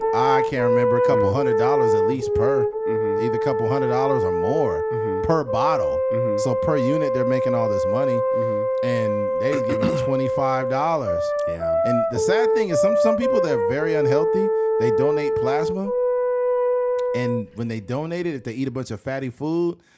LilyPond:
\new Staff \with { instrumentName = "horn" } { \time 4/4 \tempo 4 = 110 a'4 b'4. a'4. | gis'4 a'2.~ | a'2 c''2~ | c''1~ |
c''1~ | c''16 d''4 e''4 a'4 d''8.~ | d''16 c''8 ais'8 a'2~ a'8.~ | a'4 b'2. | }